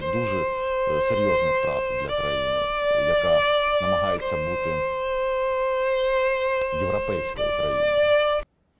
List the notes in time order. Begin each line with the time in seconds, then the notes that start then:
0.00 C5
2.08 D5
4.20 C5
7.36 D5